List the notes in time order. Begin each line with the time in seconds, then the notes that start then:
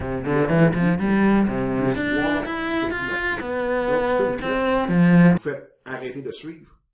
0.00 C3
0.24 D3
0.48 E3
0.74 F3
0.98 G3
1.48 C3
1.95 D4
2.45 E4
2.90 F4
3.40 B3
4.41 C4
4.88 F3